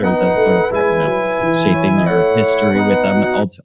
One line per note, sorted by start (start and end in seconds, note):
0.00 0.34 B3
0.00 0.70 D#4
0.00 1.71 B4
0.00 0.71 F#5
0.35 0.69 A3
0.70 1.04 G#3
0.70 2.74 E4
0.70 2.06 G#5
1.04 1.38 F#3
1.40 2.09 E3
1.71 1.88 C#5
1.93 2.06 D#5
2.06 2.73 A3
2.06 2.75 C#5
2.06 3.42 F#5
2.73 3.41 B3
2.73 3.43 D#4
2.73 3.09 B4
3.10 3.43 F#4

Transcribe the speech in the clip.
or those sort of you know shaping your history with um old